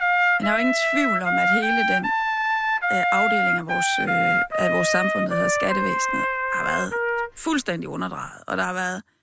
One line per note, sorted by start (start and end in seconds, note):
0.00 0.41 F5
0.42 1.23 E5
1.24 1.61 F5
1.61 2.02 G5
2.03 2.81 A5
2.81 3.62 F5
3.68 4.07 G5
4.07 4.47 F5
4.51 5.29 D#5
5.29 5.69 D5
5.69 6.90 C5
6.90 7.31 A#4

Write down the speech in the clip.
Men der er jo ingen tvivl om, at hele den øh, afdeling af vores, øh, af vores samfund, der hedder skattevæsenet, har været fuldstændig underdrejet, og der har været